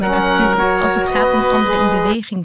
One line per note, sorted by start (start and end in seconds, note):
0.00 1.08 F#3
0.00 0.55 C#4
0.00 1.10 A#4
0.00 0.55 F#5
0.55 1.63 F#4
0.55 1.05 C#5
1.05 1.63 B3
1.05 2.15 B4
1.05 2.14 D#5
1.63 2.15 G#3
1.63 2.15 G#4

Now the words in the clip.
de natuur als het gaat om anderen in beweging